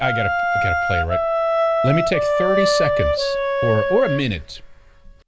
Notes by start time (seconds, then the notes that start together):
0.00 F5
1.08 E5
2.12 D5
3.17 C#5